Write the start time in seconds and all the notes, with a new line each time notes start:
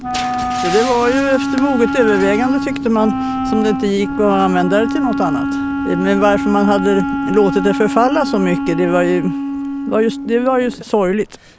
0.00 B3
0.99 C#4
2.92 C4
3.96 C#4